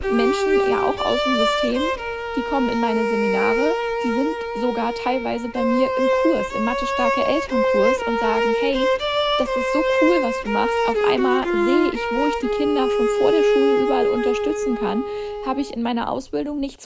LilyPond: \new Staff \with { instrumentName = "violin" } { \time 4/4 \tempo 4 = 122 g'2 d''4. c''8 | ais'1~ | ais'2.~ ais'16 c''8.~ | c''4~ c''16 cis''2 c''8.~ |
c''16 ais'4. c''8 d''4 c''8.~ | c''4~ c''16 ais'4 gis'8 fis'8 f'8.~ | f'16 ais'4 gis'2~ gis'8.~ | gis'1 | }